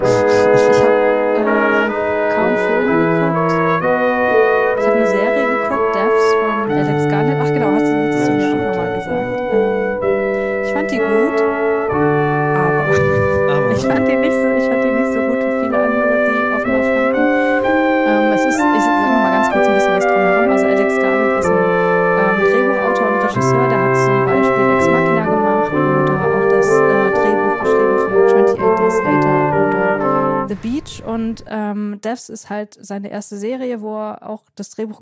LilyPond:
<<
  \new Staff \with { instrumentName = "trumpet" } { \time 4/4 \tempo 4 = 63 gis'4. ais'8 b'4. cis''8 | dis''4 e''4 cis''4 fis''4~ | fis''2~ fis''8 e''4.~ | e''8 d''2 e''4.~ |
e''8 d''4 e''8 fis''8 g''4 a''8~ | a''8 g''8 f''8 e''4 d''4.~ | d''8 c''4 e''4 d''4.~ | d''2 c''4 ais'8 a'8 | }
  \new Staff \with { instrumentName = "horn" } { \time 4/4 dis'2 gis'4. ais'8 | b'2 a'2~ | a'4. b'2 a'8~ | a'4. b'4 c''4.~ |
c''8 d''4 c''2 f''8 | e''8 d''4. c''4. b'8~ | b'8 g'2 a'8 fis'8 g'8~ | g'4 fis'8 g'8 a'8 fis'8 d'4 | }
  \new Staff \with { instrumentName = "trombone" } { \time 4/4 b4. cis'8 dis'4 e'4 | fis'4 e'2 d'4~ | d'2.~ d'8 cis'8~ | cis'8 fis'4 g'2~ g'8~ |
g'2.~ g'8 f'8~ | f'8 g'2 a'4 g'8 | f'8 e'4 c'4 d'8 c'8 ais8 | c'8 d'8 c'8 ais8 a8 d'4 c'8 | }
  \new Staff \with { instrumentName = "tuba" } { \time 4/4 gis2~ gis8 fis8 e4 | b8 a8 gis4 a4 d4 | d'4 cis'8 b8 a8 g4 a8~ | a8 d4 g4 c'4.~ |
c'8 b4 c'8 d'8 dis'4 d'8 | c'8 b4 c'4 f4 g8~ | g8 c4 c'8 e8 fis8 d8 g8 | a8 ais8 a8 g8 fis8 d8 g4 | }
>>